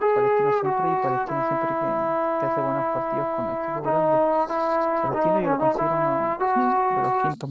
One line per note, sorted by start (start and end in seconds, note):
0.00 0.64 G#4
0.64 1.28 F#4
1.28 3.83 E4
3.84 4.48 D#4
4.48 5.12 E4
5.13 5.43 D#4
5.43 5.59 C#4
5.59 5.74 D#4
5.77 6.39 E4
6.39 7.34 F#4